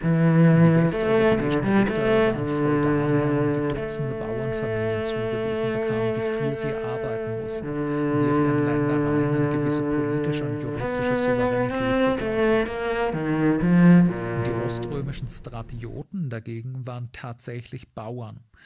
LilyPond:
\new Staff \with { instrumentName = "cello" } { \time 4/4 \tempo 4 = 128 e2 a4 d8 g8 | a4 d2. | a1~ | a1~ |
a16 d2.~ d8.~ | d2. b4~ | b4 c'4 a4 ais4 | dis4 f4 ais,2 | }